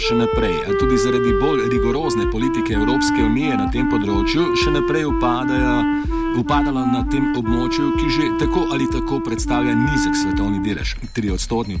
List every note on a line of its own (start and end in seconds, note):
0.00 0.66 A4
0.66 1.99 G4
1.99 2.33 F4
2.37 2.71 E4
2.71 3.37 D4
3.37 3.71 C4
3.73 4.04 D4
4.04 4.35 E4
4.35 5.03 F4
5.05 5.38 E4
5.38 6.05 D4
6.06 6.40 E4
6.43 6.72 D4
6.72 7.04 C4
7.04 7.38 D4
7.41 9.43 E4
9.43 10.78 D4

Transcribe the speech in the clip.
še naprej, a tudi zaradi bolj rigorozne politike Evropske unije na tem področju še naprej upadajo, upadalo na tem območju, ki že tako ali tako predstavlja nizek svetovni delež, tri odstotni